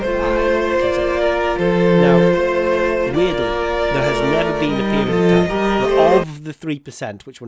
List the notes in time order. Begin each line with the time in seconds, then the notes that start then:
0.00 A3 F4 C5
0.77 A#3 D5
1.20 A#4
1.57 F3 A4 C5
2.33 A3 C5
3.13 A#3 A#4 D5
3.92 A3
4.67 G3 D#4 D#5
5.06 F3 F4 A4
5.48 G3 G4 A#4
5.82 A3
5.89 C5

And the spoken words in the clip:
that I consider. Now, weirdly, there has never been a period of time where of the 3%, which we're